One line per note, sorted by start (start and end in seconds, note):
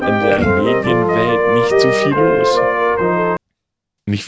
0.00 0.20 C4
0.00 0.43 G4
0.00 0.22 D#5
0.00 0.41 G5
0.20 0.41 A#3
0.20 0.43 D5
0.41 0.62 A3
0.41 0.85 C4
0.41 0.62 C5
0.41 0.62 F5
0.62 0.83 G3
0.62 0.84 A#4
0.62 0.83 D#5
0.83 1.26 F3
0.83 1.70 F4
0.83 1.26 A4
0.83 1.04 D5
1.08 1.27 D#5
1.26 1.69 A#3
1.26 2.13 A#4
1.26 1.69 D5
1.69 2.12 G3
1.69 2.13 G4
1.69 2.11 D#5
2.11 2.52 A3
2.11 2.99 F4
2.11 2.53 C5
2.11 2.77 C5
2.52 2.94 A#3
2.52 2.96 D5
2.77 3.15 A#4
2.96 3.37 F3
2.96 3.37 D#4
2.96 3.37 C5
3.15 3.37 A4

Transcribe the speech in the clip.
in der Medienwelt nicht so viel los. Nicht